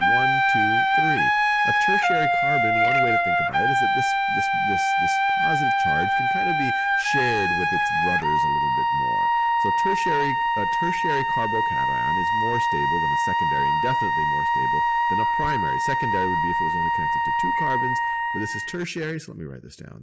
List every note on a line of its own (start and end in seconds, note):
0.00 1.17 G5
1.17 2.03 G#5
2.03 3.50 F5
3.52 7.03 G5
7.03 8.21 G#5
8.21 18.80 A#5